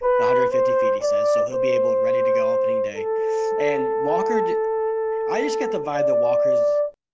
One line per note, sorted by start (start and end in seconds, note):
0.01 0.50 B4
0.50 1.00 C5
1.01 1.50 D5
1.50 2.94 C5
2.94 5.92 A4
5.92 6.91 D5